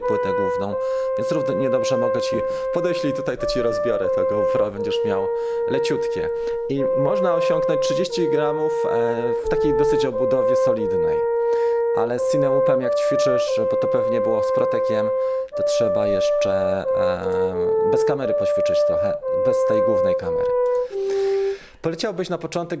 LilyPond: \new Staff \with { instrumentName = "horn" } { \time 4/4 \tempo 4 = 89 b'4 c''2.~ | c''4 d''4 c''4 ais'4~ | ais'2 c''2 | ais'2 a'4 c''4 |
ais'2 c''4 d''4 | c''2. d''4~ | d''4 c''8 ais'8 a'4 d''4~ | d''8 c''4. b'4 g'4 | }